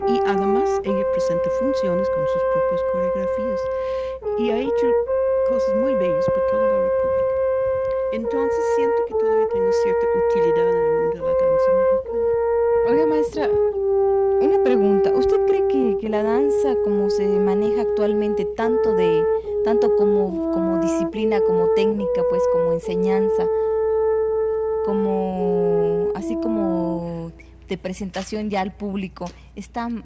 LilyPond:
\new Staff \with { instrumentName = "horn" } { \time 4/4 \tempo 4 = 71 g'4 c''2.~ | c''4 gis'8 ais'8 c''2~ | c''4.~ c''16 ais'4 a'8 ais'8.~ | ais'4~ ais'16 c''4 ais'4. gis'16~ |
gis'16 g'2~ g'8. gis'4~ | gis'2 a'4 gis'4 | e'4 a'4 b'4 a'4~ | a'2 gis'4 e'4 | }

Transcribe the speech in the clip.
Y además ella presenta funciones con sus propias coreografías y ha hecho cosas muy bellas por toda la República. Entonces siento que todavía tengo cierta utilidad en el mundo de la danza mexicana. Oiga, maestra, una pregunta. ¿Usted cree que, que la danza como se maneja actualmente, tanto de tanto como, como disciplina, como técnica, pues como enseñanza, como así como de presentación ya al público está